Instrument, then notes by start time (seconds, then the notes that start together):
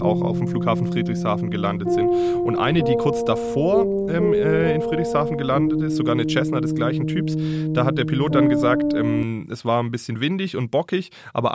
tuba
0.00 F3
1.85 F4
2.79 A#3
3.69 G3
4.17 G#3
4.62 A#3
5.51 D#3
8.30 D4